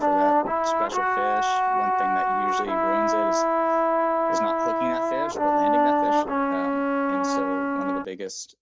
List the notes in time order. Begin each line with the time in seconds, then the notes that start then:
0.00 D4
0.46 E4
0.92 F#4
2.67 E4
5.36 D4
6.28 C#4